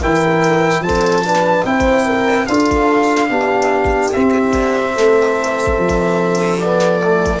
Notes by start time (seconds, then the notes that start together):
0.00 E3 E4 A#4 G5
0.80 F3 C4 A4 A5
1.23 D4 B4
1.65 C4 E4 C5 G5
2.05 A#4
2.46 D4 F4 A4 F5
3.29 B3 D4 G4
4.12 C4 E5
4.94 A3 A4
5.77 F3
6.59 B3 D5
7.00 A3